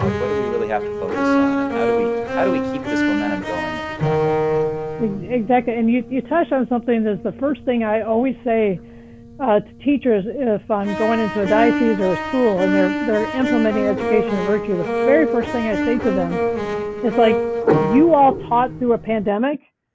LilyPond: \new Staff \with { instrumentName = "double bass" } { \time 4/4 \tempo 4 = 105 gis2 cis'4 ais4 | c'4 d'4 dis'4 dis4~ | dis4 ais2.~ | ais1~ |
ais2. dis'4 | d'4 dis'4 d'4 dis'8 d'8 | c'8 ais8 gis4 ais4 dis'8 d'8 | c'8 ais8 gis4 ais4 dis4 | }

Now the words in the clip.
Like, what do we really have to focus on, and how do we how do we keep this momentum going that we've got right now? Exactly, and you you touched on something that's the first thing I always say uh, to teachers if I'm going into a diocese or a school and they're they're implementing education and virtue. The very first thing I say to them is like, you all taught through a pandemic,